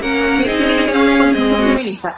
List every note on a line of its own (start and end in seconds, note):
0.00 0.44 A#3
0.00 0.45 C#4
0.00 0.45 A#4
0.00 0.45 F#5
0.45 0.89 C4
0.45 0.90 D#4
0.45 1.56 G#4
0.45 0.90 D#5
0.89 1.34 C#4
0.89 1.35 C#4
0.89 1.33 F5
1.33 1.78 G#3
1.33 1.78 C4
1.33 1.77 D#5
1.59 1.78 F#4